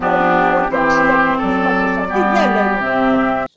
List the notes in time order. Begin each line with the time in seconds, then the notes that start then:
0.00 F3 B3 D4 G4
0.69 E3 C4 G4 C5
1.37 F#3 A4 D5
2.08 G3 B3 G4
2.79 C3 C4 E5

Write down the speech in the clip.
λέει είναι όλη η αξία του κτήματος αυτή. Ναι λέει ο ψεύτης.